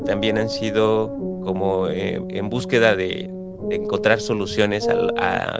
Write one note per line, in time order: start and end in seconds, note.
0.00 1.19 C#4
1.19 3.59 F#3
3.61 4.79 G#3
4.79 5.39 A#3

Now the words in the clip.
también han sido como en búsqueda de, encontrar soluciones a,